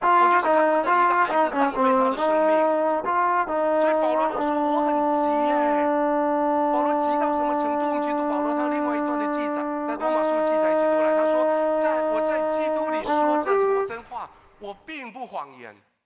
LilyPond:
\new Staff \with { instrumentName = "trombone" } { \time 4/4 \tempo 4 = 138 f'4 dis'4 f'4 dis'8 cis'8 | c'4 dis'2 f'4 | dis'2 d'2~ | d'1~ |
d'1~ | d'2. dis'4~ | dis'1~ | dis'2 d'4 g'4 | }